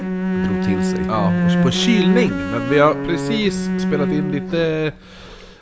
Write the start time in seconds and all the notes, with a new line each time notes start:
0.00 F#3
1.15 F3
1.73 F#3
2.28 C#4
2.84 C#3
3.43 F#3